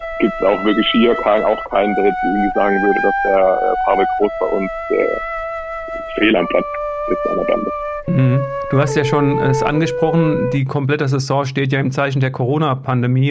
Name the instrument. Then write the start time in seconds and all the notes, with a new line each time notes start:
flute
0.00 E5
1.69 F#5
2.53 G5
3.38 F#5
4.21 E5
6.34 D5
8.04 C#5
8.87 A4
9.72 B4